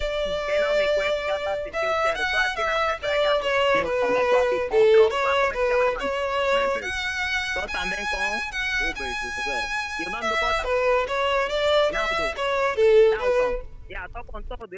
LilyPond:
\new Staff \with { instrumentName = "violin" } { \time 4/4 \tempo 4 = 141 d''1 | e''4 fis''4 e''4 d''4 | cis''4 b'2 a'4 | cis''4 b'4 cis''2 |
fis''2 gis''2 | fis''4 gis''2. | e''4 b'4 cis''4 d''4 | e''4 cis''4 a'4 b'4 | }